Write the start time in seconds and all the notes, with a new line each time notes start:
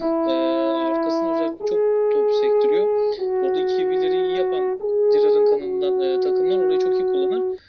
0.00 E4
1.60 G#4
3.18 F#4
4.80 G#4
5.60 F#4